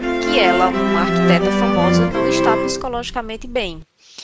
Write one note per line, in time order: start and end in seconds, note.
0.00 0.70 A3
0.00 1.39 C4
0.00 0.70 F4
0.00 0.72 F5
0.71 1.08 G3
0.71 1.76 G4
0.71 1.40 E5
1.08 1.41 F3
1.39 1.75 G3
1.39 2.09 B3
1.39 2.09 D5
1.75 2.10 F2
1.75 2.12 F4
2.10 2.80 C3
2.10 2.82 G3
2.10 2.82 E4
2.10 2.80 C5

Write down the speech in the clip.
que ela, uma arquiteta famosa, não está psicologicamente bem.